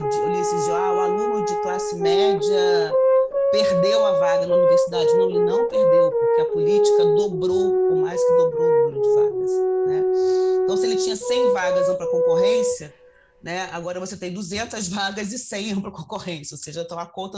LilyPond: \new Staff \with { instrumentName = "horn" } { \time 4/4 \tempo 4 = 150 gis'1~ | gis'4 g'4 gis'4~ gis'16 c''8.~ | c''16 cis''2. c''8.~ | c''16 ais'4 gis'8 ais'8 c''4 ais'8.~ |
ais'16 gis'2 fis'4.~ fis'16~ | fis'16 b'4 ais'4 gis'4 fis'8.~ | fis'1 | b'4 cis''4 b'2 | }